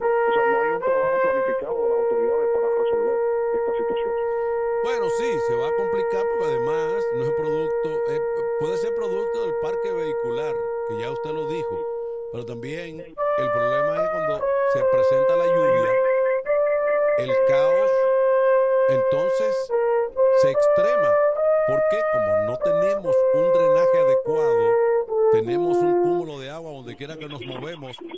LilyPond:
\new Staff \with { instrumentName = "horn" } { \time 4/4 \tempo 4 = 73 ais'4 c''4 ais'2~ | ais'1~ | ais'1~ | ais'1 |
d''4 dis''8 cis''8 c''2 | d''4 c''2. | ais'8 c''8 d''4 dis''4. d''8 | c''4. ais'4 a'8 f'4 | }